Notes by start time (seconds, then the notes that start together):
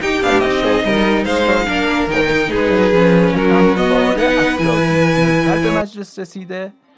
0.00 D#4 G4 G5
0.21 B3 D4 F5
0.39 C4 D#4 D#5
0.62 G#4
0.83 G3 A#4
1.24 G#3 C5 F5
1.67 A#3 D4 A#4
2.07 D#3 D#4 G5
2.49 G#3 G#4 B4
2.70 F#3
2.92 F3 C#4
3.34 F#3 F#4 A#4
3.76 B3 D#5
4.15 D#4 B4 F#5
4.57 E3 E4 G#5
5.62 C#5